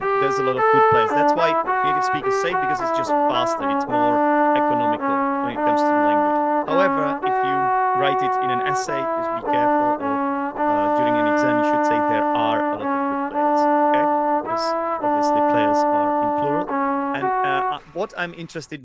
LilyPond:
\new Staff \with { instrumentName = "trombone" } { \time 4/4 \tempo 4 = 108 g'4 a'4 d'8 e'8 fis'4 | g'8 fis'8 e'8 d'8 e'8 cis'8 d'4~ | d'4 cis'4 d'2 | cis'4 fis'2. |
e'4 d'4 cis'4 d'4~ | d'2. cis'4 | d'2 e'4 d'4~ | d'2 cis'4 fis'4 | }